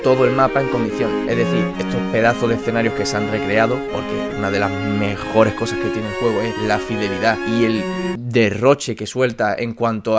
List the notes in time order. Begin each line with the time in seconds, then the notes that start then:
0.00 C4 D#4 G#4 C5
0.25 C#4
0.44 D#4 G4 A#4
0.66 C#4
0.87 G#3 C4 D#4 G#4
1.29 F3 C#4 G#4 C#5
1.72 F#3 A#4 D#5
2.18 G#3 C4 G#4
2.60 C#3 C#4 F5
3.87 G#3 C4 D#5
4.29 C#4 F5
5.14 C4 D#4 G#5
5.58 C#4 F4 C#5
6.02 F#4 A#5
6.24 F4
6.46 D#4 D#5
6.65 C#4
6.89 B3 G#5
7.30 C#4 F4 C#5
7.73 F#3 F#4 A#5
7.96 F4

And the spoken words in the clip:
todo el mapa en condiciones. Es decir, estos pedazos de escenarios que se han recreado, porque una de las mejores cosas que tiene el juego es la fidelidad y el derroche que suelta en cuanto